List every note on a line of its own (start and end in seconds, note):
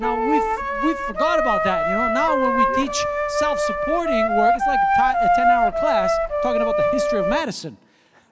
0.01 0.57 A4
0.57 1.14 C#5
1.14 1.71 D#5
1.71 2.27 E5
2.27 2.84 C5
2.85 3.99 D5
4.02 4.28 E5
4.28 4.57 F5
4.59 5.13 G5
5.13 5.70 F5
5.71 6.28 E5
6.29 7.42 D5